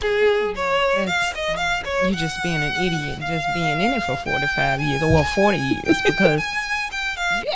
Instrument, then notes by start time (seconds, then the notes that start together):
violin
0.01 G#4
0.55 C#5
1.06 F5
1.34 D#5
1.56 F5
1.84 C#5
2.13 F#5
3.21 F5
4.25 G5
4.78 G#5
5.84 G5
6.37 G#5
6.91 G5
7.17 F5